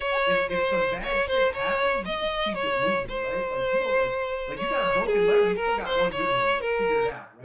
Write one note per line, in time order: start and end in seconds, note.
0.00 0.49 C#5
0.49 0.99 C5
1.03 1.27 C#5
1.27 1.53 C5
1.53 2.03 C#5
2.05 2.54 D#5
2.54 3.05 C#5
3.09 4.56 C5
4.56 5.06 C#5
5.06 5.55 G#4
5.55 5.81 A#4
5.85 6.11 C5
6.11 6.60 C#5
6.60 7.11 A#4